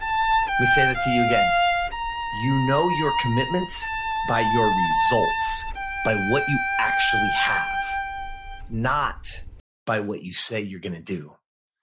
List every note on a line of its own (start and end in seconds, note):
0.00 0.47 A5
0.47 0.94 G5
0.94 1.90 F5
1.91 3.81 A#5
3.81 5.71 A5
5.74 8.60 G5